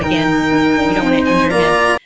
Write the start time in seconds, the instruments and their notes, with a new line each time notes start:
0.00 tuba D#3, cello D#4, flute A#4, violin G5
0.51 tuba D#4
0.76 tuba D4
0.99 tuba C4, flute C5
1.24 violin G#5
1.49 tuba A#3, cello F4, flute D5, violin A#5